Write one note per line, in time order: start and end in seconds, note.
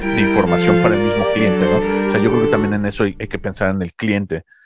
0.00 0.47 G3
0.00 0.46 E4
0.00 0.45 A#4
0.00 0.46 G5
0.45 0.93 F3
0.45 1.13 F4
0.45 0.90 A4
0.45 0.91 F5
0.91 1.36 A#3
0.91 1.37 A#4
0.91 1.58 D5
1.13 1.36 G4
1.36 1.81 F#3
1.36 2.74 D4
1.36 2.04 A4
1.58 1.81 C5
1.81 2.26 G3
1.81 2.27 A#4
2.04 2.50 G4
2.26 2.71 D3
2.26 2.74 A4
2.52 2.74 F#4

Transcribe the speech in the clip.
de, información para el mismo cliente, ¿no? O sea, yo creo que también en eso hay, hay, que pensar en el cliente,